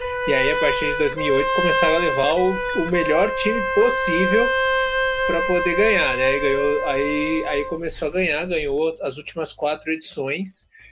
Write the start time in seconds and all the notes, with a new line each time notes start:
0.00 B4
1.16 C5
2.35 B4
2.91 C5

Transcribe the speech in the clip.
E aí, a partir de 2008, começaram a levar o, o melhor time possível para poder ganhar, né? Aí, ganhou, aí, aí começou a ganhar, ganhou as últimas quatro edições,